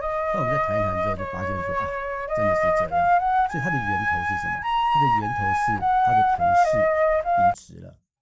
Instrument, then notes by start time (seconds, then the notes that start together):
flute
0.00 D#5
1.17 C#5
2.28 D#5
2.90 F5
3.18 F#5
3.48 G#5
4.62 A#5
5.21 G#5
5.79 F#5
6.38 F5
6.64 D#5
7.24 F5